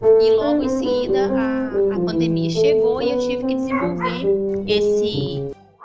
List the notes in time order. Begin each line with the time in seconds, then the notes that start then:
0.02 A3
0.40 D4
0.62 C4
0.84 B3
1.07 G3
1.28 C4
1.73 G3
1.96 F3
2.12 E3
2.54 A3
3.00 B3
3.42 C4
3.80 F3
4.22 G3
4.68 G#3
5.13 C#3